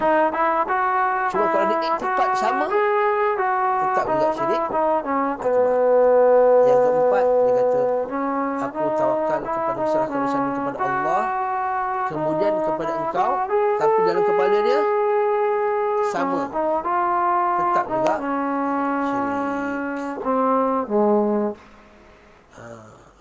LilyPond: \new Staff \with { instrumentName = "trombone" } { \time 4/4 \tempo 4 = 89 dis'8 e'8 fis'4 e'4 fis'4 | gis'4 fis'4 dis'8 e'8 dis'8 cis'8 | b1 | cis'4 dis'4 e'8 dis'8 cis'4 |
fis'2 dis'4 e'8 fis'8 | gis'8 a'8 gis'2. | cis'8 dis'8 f'4. dis'8 cis'4~ | cis'2 c'4 gis4 | }